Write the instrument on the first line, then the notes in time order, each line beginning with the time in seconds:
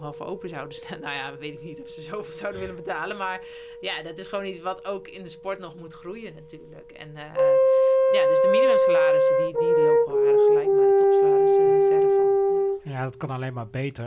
horn
0.00 A#4
7.35 C5
9.54 A#4
10.09 G#4
10.63 G4